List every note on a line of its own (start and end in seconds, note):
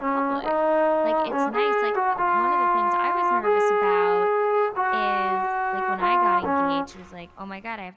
0.00 0.43 C#4
0.44 1.30 D#4
1.31 1.52 C#4
1.53 1.95 G#4
1.95 2.16 F#4
2.18 3.43 F4
3.43 4.72 G#4
4.76 6.00 F#4
6.00 6.43 F4
6.44 6.87 C#4